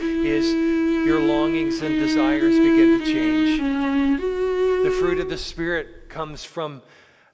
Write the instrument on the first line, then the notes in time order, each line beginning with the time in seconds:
viola
0.00 E4
1.81 D#4
2.39 E4
2.99 D#4
3.58 C#4
4.18 F#4